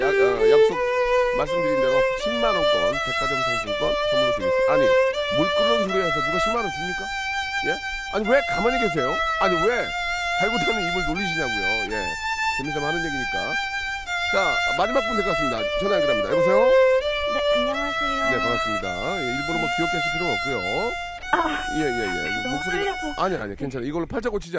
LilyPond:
\new Staff \with { instrumentName = "violin" } { \time 4/4 \tempo 4 = 82 g'8 a'8 b'4 c''4 d''4 | e''4 d''4 c''4 d''4 | e''4 g''2~ g''16 f''8.~ | f''16 e''4 f''2 g''8.~ |
g''16 a''4 g''2 f''8.~ | f''16 e''4 d''4 c''4 d''8.~ | d''16 e''4. f''2~ f''16~ | f''4 fis''2. | }